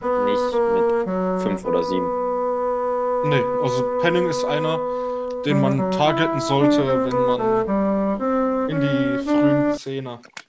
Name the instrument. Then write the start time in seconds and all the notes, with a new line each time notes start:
bassoon
0.01 B3
0.51 A#3
1.05 F#3
1.63 B3
5.48 G3
5.76 F#3
6.03 E4
6.57 D4
6.85 C4
7.09 B3
7.37 A3
7.66 G3
8.18 C4
8.70 C#4
9.25 D4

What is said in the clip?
nicht mit fünf oder sieben. Nee, also Penning ist einer, den man targeten sollte, wenn man in die frühen Zehner